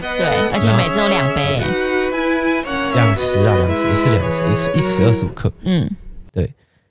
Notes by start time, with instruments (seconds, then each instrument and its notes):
0.00 cello B3, viola B4, violin D#5 F#5
0.26 viola A4
0.50 cello C#4, viola G#4, violin C#5 E5
1.58 cello D#4, viola F#4, violin B4 F#5
2.11 cello E4, viola E4, violin G#5
2.62 cello A#3, viola C#4, violin C#5 F#5
2.92 violin E5
3.14 cello B3, viola F#4, violin B4 D#5
3.66 cello G#3, viola E4, violin E5
4.20 cello E3, viola G#4, violin C#5
4.73 cello F#3, viola F#4, violin A#4
4.98 viola E4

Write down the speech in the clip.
对，而且每次都两杯，欸，两匙啊，两匙，一次两匙，一次一匙二十五克。嗯，对。